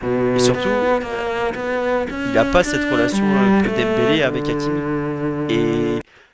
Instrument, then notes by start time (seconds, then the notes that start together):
cello
0.02 B2
0.54 B3
1.02 A#3
1.55 B3
2.09 C#4
2.64 D4
3.12 G3
3.66 A3
4.19 D3